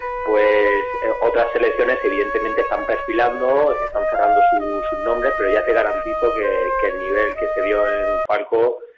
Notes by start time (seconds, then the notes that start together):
0.00 B4
1.38 C#5
3.66 D5
3.91 D#5
4.14 F5
4.59 D#5
6.42 C5
6.88 C#5
7.34 D#5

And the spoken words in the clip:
pues eh, otras selecciones evidentemente están perfilando, están cerrando sus nombres, pero ya te garantizo que, el nivel que se vio en Falco